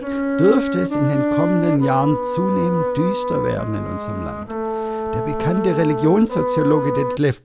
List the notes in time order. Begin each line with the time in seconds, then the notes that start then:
0.00 C#4
0.89 D4
1.80 B3
3.56 G#3
4.47 A3
6.28 B3